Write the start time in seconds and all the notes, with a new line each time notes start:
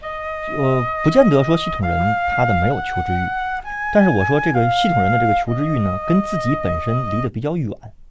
0.01 D#5
1.81 F5
2.70 F#5
3.64 G#5
4.54 F5
5.46 D#5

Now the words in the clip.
我不见得说系统人他的没有求知欲，但是我说这个系统人的这个求知欲呢，跟自己本身离得比较远。